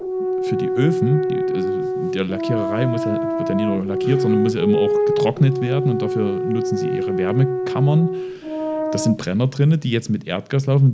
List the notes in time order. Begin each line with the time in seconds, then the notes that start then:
0.00 F#4
2.28 E4
3.82 F#4
4.55 G#4
5.36 F#4
8.42 D#4